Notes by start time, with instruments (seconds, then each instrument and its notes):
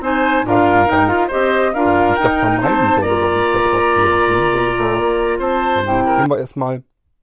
0.00 bassoon C4, clarinet D#4, oboe C5, flute G#5
0.45 bassoon D4, clarinet F4, oboe A#4, flute F5
0.86 bassoon D#4, clarinet D#4, flute G5
1.07 clarinet F4, flute F5
1.27 bassoon C4, clarinet G4, oboe C5, flute D#5
1.74 bassoon D4, clarinet F4, oboe A#4, flute F5
2.15 bassoon D#4, clarinet D#4, flute G5
2.60 bassoon C4, oboe C5, flute A5
3.01 bassoon A#3, clarinet F4, oboe D5, flute A#5
4.77 bassoon A3
4.98 bassoon A#3
5.38 bassoon C4, oboe C5, flute A5
5.85 bassoon C3, clarinet E4, flute G5
6.06 oboe A#4